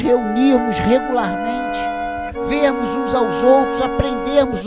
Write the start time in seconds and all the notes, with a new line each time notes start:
0.00 D4 A4 F#5
1.16 G#3 B4 F5
2.32 A#3 C#4 C#5 F#5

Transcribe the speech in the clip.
reunirmos regularmente, vermos uns aos outros, aprendermos